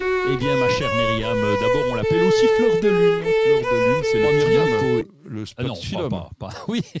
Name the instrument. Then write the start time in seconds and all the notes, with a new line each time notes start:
violin
0.00 F#4
0.41 B4
0.79 C#5
1.22 B4
2.01 A4
2.82 G#4
3.23 A4
3.63 B4
4.01 A4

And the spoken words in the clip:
Eh bien, ma chère Myriam, euh, d'abord, on l'appelle aussi fleur de lune. Fleur de lune, c'est le Pas Myriam, le Ah non, pas, pas- pas- Oui,